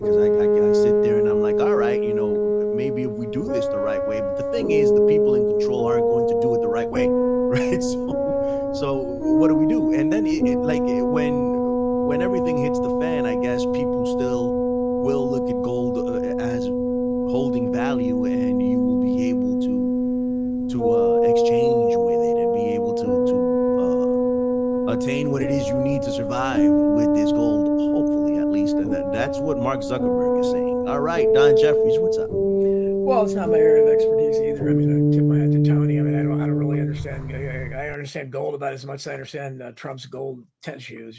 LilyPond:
\new Staff \with { instrumentName = "tuba" } { \time 4/4 \tempo 4 = 52 gis2. cis'4 | gis4 ais4 b4 cis'4 | dis'4 b2.~ | b1~ |
b2 ais2 | b2 cis'4 d'4~ | d'4 cis'4 b4 a4 | g4 a4 d2 | }